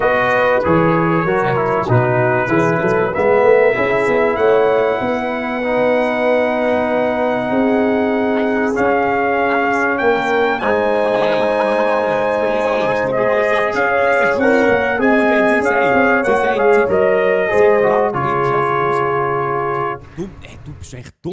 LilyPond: <<
  \new Staff \with { instrumentName = "trumpet" } { \time 4/4 \tempo 4 = 96 dis''4 cis''2 b'4~ | b'4 e''2 fis''4~ | fis''1~ | fis''2 f''2 |
g''4 gis''2.~ | gis''4 dis''4 f''4 fis''4 | gis''4 f''4 fis''8 f''8 dis''4~ | dis''4 cis''2. | }
  \new Staff \with { instrumentName = "horn" } { \time 4/4 b'2 ais'4 fis'4 | gis'8 a'8 b'8. ais'16 gis'4 cis''4 | b'1 | gis'1 |
ais'4 c''2.~ | c''2 cis''2 | dis''4 cis''2. | c''4 gis'2. | }
  \new Staff \with { instrumentName = "trombone" } { \time 4/4 fis'4 gis'4 fis'8 e'8 dis'4 | e'4 b4 e'2~ | e'4 dis'2.~ | dis'2 cis'2~ |
cis'4 dis'2.~ | dis'4 gis'2 ais'4 | gis'2 fis'8 gis'8 ais'4 | gis'8 fis'8 f'2. | }
  \new Staff \with { instrumentName = "tuba" } { \time 4/4 b4 e4 fis4 b,4 | e8 fis8 gis8 a8 cis'8 b8 a4 | b1 | c'2 cis'2 |
ais4 gis2.~ | gis2 cis'4 c'8 ais8 | c'4 cis'8 c'8 ais8 gis8 fis4 | gis4 cis2. | }
>>